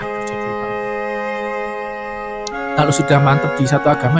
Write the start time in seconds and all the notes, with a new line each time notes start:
0.00 G#3 G#4 C5 D#5
2.50 C#4 C#5 F5
3.07 B3
3.62 A#3 C#4 F#5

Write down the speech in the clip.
aduh jadul banget ya kalau sudah mantap di satu agama